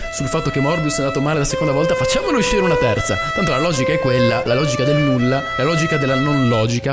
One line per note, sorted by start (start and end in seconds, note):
0.01 1.49 E5
1.49 2.23 C5
2.23 2.95 B4
2.95 3.69 E5
3.70 4.44 C5
4.45 5.18 D5
5.18 6.65 E5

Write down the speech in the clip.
sul fatto che Morbius è andato male la seconda volta. Facciamolo uscire una terza. Tanto la logica è quella, la logica del nulla, la logica della non logica,